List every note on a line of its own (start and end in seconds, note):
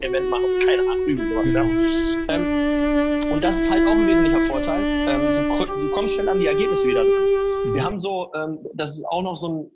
0.03 1.16 F#4
1.16 2.28 E4
2.28 3.41 D4
3.41 4.53 E4
4.53 5.66 D4
5.67 7.92 G4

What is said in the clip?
Event machen, keine Ahnung, üben sowas. Genau. Ja. Ähm, und das ist halt auch ein wesentlicher Vorteil. Ähm, du, du kommst schnell an die Ergebnisse wieder dran. Mhm. Wir haben so, ähm, das ist auch noch so